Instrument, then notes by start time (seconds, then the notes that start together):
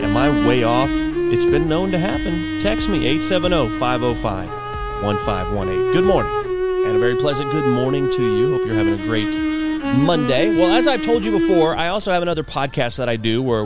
viola
0.00 D4
0.55 D#4
1.13 F4
1.67 D#4
4.47 G#4
5.61 F#4
6.17 G#4
6.44 F#4
7.30 G#4
7.85 F#4
8.70 E4
8.97 D#4
9.80 C#4
10.12 B3
10.37 E4
10.94 D#4
11.23 E4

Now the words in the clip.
Am I way off? It's been known to happen. Text me 870 505 1518. Good morning, and a very pleasant good morning to you. Hope you're having a great Monday. Well, as I've told you before, I also have another podcast that I do where